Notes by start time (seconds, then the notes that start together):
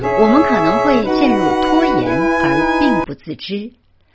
0.00 C#4 G#4 C#5 E5
1.02 D#4 F#4 B4 F#5
2.05 E4 G#5
2.55 D#4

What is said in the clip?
我们可能会陷入拖延而并不自知。